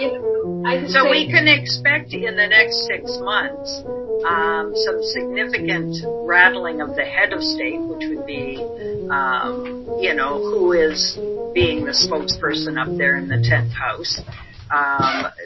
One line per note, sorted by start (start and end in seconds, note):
0.01 0.21 B3
0.21 0.42 A3
0.42 0.85 F3
0.86 1.26 F#3
1.26 2.11 B2
2.12 2.55 F#3
2.56 2.99 A#3
3.03 3.41 B3
3.41 3.83 C#4
3.85 4.06 B3
4.06 4.28 A3
4.29 4.71 G#3
4.71 5.14 A3
5.14 5.57 B3
5.57 6.00 E3
6.02 6.42 A#3
6.42 6.85 B3
6.86 7.29 C#4
7.30 7.71 D#4
7.71 7.92 E4
7.92 8.13 D#4
8.16 8.33 C#4
8.33 8.55 B3
8.57 8.78 A#3
8.78 8.99 G#3
8.99 9.41 F#3
9.41 9.84 B3
9.86 10.28 A#3
10.28 10.70 G#3
10.70 11.13 F#3
11.15 11.36 G#3
11.36 11.54 A#3
11.54 11.97 B3
12.01 12.42 F#3
12.42 12.85 D#3
12.85 13.28 F3
13.29 13.72 A#2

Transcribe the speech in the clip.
You know, so we can expect in the next six months um, some significant rattling of the head of state, which would be, um, you know, who is being the spokesperson up there in the tenth house. Um,